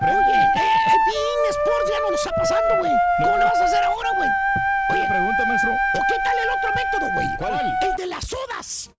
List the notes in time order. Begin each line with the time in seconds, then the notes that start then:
0.00 G5
0.55 A5
1.12 D5
2.29 E5
2.81 F5
4.01 G5
7.39 F#5